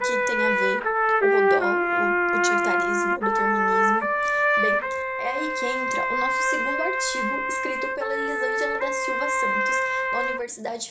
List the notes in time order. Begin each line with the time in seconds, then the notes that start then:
0.00 B4
0.84 A4
1.21 G4
1.60 F4
3.21 A4
4.00 D5
4.81 C5
8.00 A4
8.80 C5